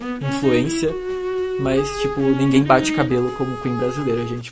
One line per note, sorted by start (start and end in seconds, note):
0.00 0.21 B3
0.21 0.42 C#4
0.42 0.64 D#4
0.65 0.87 E4
0.88 1.76 F#4
1.76 2.19 G#4
2.19 2.64 C#4
2.65 3.09 D#4
3.09 4.41 G#4